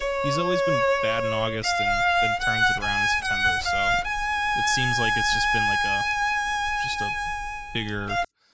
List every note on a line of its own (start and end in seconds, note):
0.00 1.60 C#5
1.63 2.39 F5
2.39 2.79 F#5
2.81 3.21 G#5
3.22 3.62 F#5
3.64 4.04 F5
4.04 8.07 G#5
8.08 8.25 F5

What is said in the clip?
he's always been bad in August and then turns it around in September. So it seems like it's just been like a just a bigger